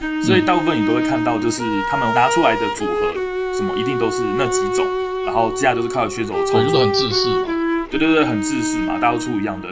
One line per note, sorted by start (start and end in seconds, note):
0.00 1.58 D#4
1.58 2.76 A#4
2.78 3.15 G#4
3.15 6.31 F#4
6.32 7.11 G4
7.11 7.46 F#4
7.46 7.86 E4
7.90 9.67 D#4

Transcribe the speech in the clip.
所以大部分你都会看到，就是他们拿出来的组合什么一定都是那几种，然后接下来就是靠选手操作，就是很自私嘛。对对对，很自私嘛，大家都出一样的。